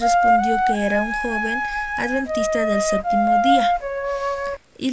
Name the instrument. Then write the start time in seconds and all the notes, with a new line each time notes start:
flute
0.00 F5
0.37 F#5
0.73 G#5
2.25 D#5
3.03 F5
3.80 C#5